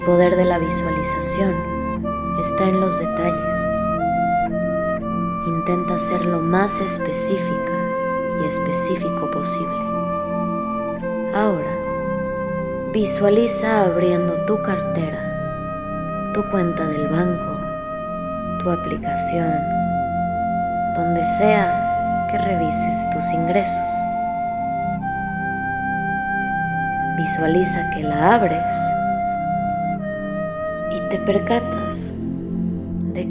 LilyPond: \new Staff \with { instrumentName = "flute" } { \time 4/4 \tempo 4 = 60 c''2 d''4 dis''4 | f''8 dis''8 d''2 c''4~ | c''4 d''2 c''4~ | c''4 d''2 dis''4~ |
dis''2. f''4~ | f''1~ | f''4 g''2. | f''2 dis''2 | }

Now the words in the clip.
poder de la visualización está en los detalles. Intenta ser lo más específica y específico posible. Ahora, Visualiza abriendo tu cartera, tu cuenta del banco, tu aplicación, donde sea que revises tus ingresos. Visualiza que la abres y te percatas de